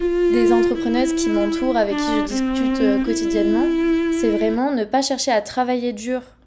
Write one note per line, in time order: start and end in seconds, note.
0.00 0.74 F4
0.74 1.88 E4
1.90 2.28 D4
2.30 3.06 C4
3.06 4.57 E4